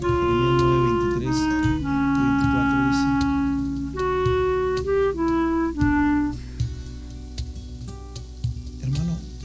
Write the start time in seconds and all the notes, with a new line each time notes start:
0.00 F4
1.21 D#4
1.80 C#4
3.93 F#4
4.84 G4
5.13 E4
5.73 D4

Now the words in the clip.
Jeremías 9, 23 y 24 dice, hermano,